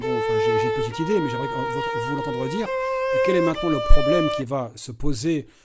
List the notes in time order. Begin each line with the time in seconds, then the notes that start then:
0.01 A4
0.90 A#4
2.65 C5
3.55 D5